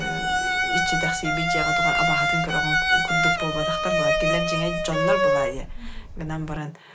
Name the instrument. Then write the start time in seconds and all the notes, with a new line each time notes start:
violin
0.00 F#5
1.23 F5
2.49 F#5
3.08 F5
3.37 D#5
4.92 C#5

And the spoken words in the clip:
ичи такси бит жага туган абаһатын көрөгөн курдук болбатактар була келер жеңе жоннор була е гынан баран